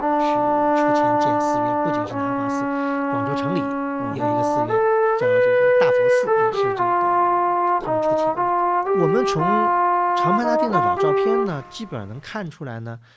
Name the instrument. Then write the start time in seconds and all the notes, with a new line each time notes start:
trombone
0.00 D4
2.09 C#4
4.18 D4
4.68 A4
5.20 B4
6.26 A4
6.53 G4
6.77 F4
7.86 D#4
8.36 F4
8.85 G4
9.38 F4
10.42 D#4
10.72 F4
10.96 G4